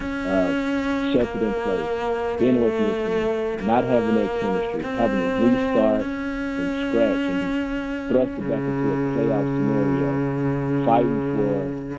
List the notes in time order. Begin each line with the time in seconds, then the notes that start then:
0.00 C#4
1.22 A#3
2.38 A3
3.59 A#3
4.82 C4
6.00 C#4
8.40 C#3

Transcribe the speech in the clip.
uh, sheltered in place, being away from your team, not having that chemistry, having to restart from scratch and be thrusted back into a playoff scenario, fighting for